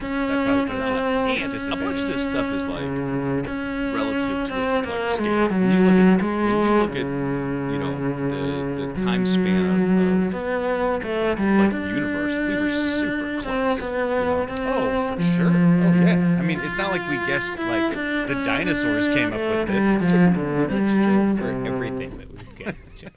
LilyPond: \new Staff \with { instrumentName = "cello" } { \time 4/4 \tempo 4 = 87 cis'4 c'4 cis'2 | cis4 cis'4. c'8 ais8 gis8 | fis4 gis4 cis2~ | cis4 fis2 b4 |
a8 g8 d'2~ d'8 c'8 | b4 c'4 f2 | f'4. e'8 d'8 cis'8 d'4 | a8 g8 f8 d8 g4 c4 | }